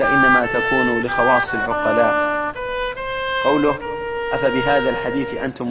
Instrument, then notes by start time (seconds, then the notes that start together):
oboe
0.01 G4
0.41 A4
1.07 G4
1.47 F#4
1.69 D4
2.54 B4
2.95 C5
3.80 A#4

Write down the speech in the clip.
إنما تكون لخواص العقلاء. قوله أفبهذا الحديث أنتم